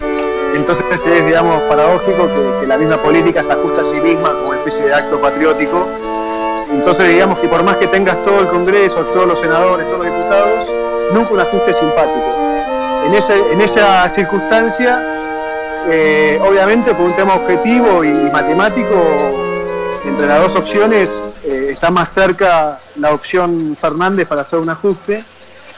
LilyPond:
<<
  \new Staff \with { instrumentName = "flute" } { \time 4/4 \tempo 4 = 90 d''4. e''8 fis''4 e''4~ | e''4 d''2 e''4~ | e''4 a''4 f''2~ | f''4 d''4. dis''8 f''4 |
d''4 f''4 g''4 a''4 | ais''8 gis''8 g''2. | ais''4 gis''4 fis''4 f''4 | dis''4 cis''2 c''4 | }
  \new Staff \with { instrumentName = "violin" } { \time 4/4 a'4 b'8 cis''8 d''2 | cis''4 a'2.~ | a'4 cis''4 a'4 d''4 | c''4 ais'2 c''4 |
ais'4 d''4 dis''2 | d''4 ais'2.~ | ais'4 c''4 ais'4 gis'8 ais'8 | c''4 cis''8 b'8 ais'4 gis'4 | }
  \new Staff \with { instrumentName = "horn" } { \time 4/4 fis'4. g'8 a'4 b'4 | a'8 g'8 fis'2 cis'4~ | cis'4 e'4 d'8 e'8 f'4~ | f'1~ |
f'4 ais'2 c''4 | f'4 dis'2.~ | dis'2 cis'8 dis'8 f'8 fis'8 | gis'2 dis'2 | }
  \new Staff \with { instrumentName = "bassoon" } { \time 4/4 d'8 cis'8 b4 a4 g4 | a4 d2 a4~ | a2 d'8 c'8 ais4 | a4 ais2 a4 |
ais2 dis'8 d'8 c'4 | ais4 dis'2. | g4 gis4 ais8 c'8 cis'4 | fis4 f4 g4 gis4 | }
>>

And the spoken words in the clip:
Entonces es, digamos, paradójico que, la misma política se ajusta a sí misma como una especie de acto patriótico. Entonces digamos que por más que tengas todo el Congreso, todos los senadores, todos los diputados, nunca un ajuste simpático. En, ese, en esa circunstancia, eh, obviamente por un tema objetivo y matemático, entre las dos opciones eh, está más cerca la opción Fernández para hacer un ajuste.